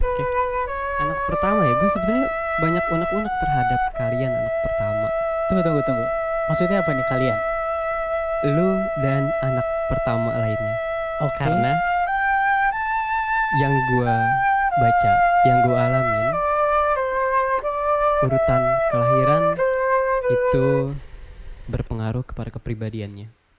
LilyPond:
\new Staff \with { instrumentName = "flute" } { \time 4/4 \tempo 4 = 92 b'4 cis''4 d''4 e''4~ | e''4 fis''4 e''2~ | e''1~ | e''1~ |
e''4. f''4 g''4 a''8~ | a''4. g''4 f''4. | e''4 d''4 c''4 d''4 | e''4 d''4 c''4 b'4 | }